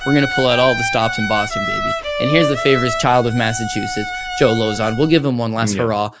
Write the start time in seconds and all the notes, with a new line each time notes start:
0.00 F#5
0.48 G5
1.00 F#5
1.50 E5
2.03 D5
2.54 E5
3.07 F#5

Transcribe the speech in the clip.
We're going to pull out all the stops in Boston, baby. And here's the favorite child of Massachusetts, Joe Lauzon. We'll give him one last hurrah.